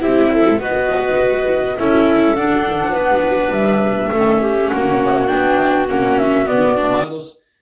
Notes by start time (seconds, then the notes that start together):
0.00 C4 E4 G4 E5
0.31 A4
0.59 B3 F#4 B4 D#5
1.78 C#4 E4 A4 E5
2.35 D4 F#5
2.91 B3 B4
3.50 G3 E5
4.11 A3 C#4 A4
4.41 G4
4.69 A#3 F#4 F#5
5.27 B3 D4 G5
5.88 A#3 C#4 F#5
6.18 E5
6.45 B3 D5
6.76 D4